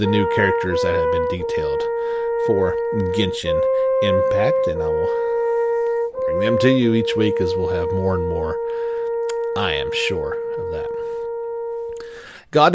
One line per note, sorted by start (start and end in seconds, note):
0.02 0.68 A#4
0.68 1.37 B4
1.39 3.44 A#4
3.44 4.75 C5
4.75 6.11 A#4
6.13 6.81 C5
6.81 12.27 A#4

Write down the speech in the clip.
the new characters that have been detailed for Genshin Impact, and I will bring them to you each week as we'll have more and more. I am sure of that. God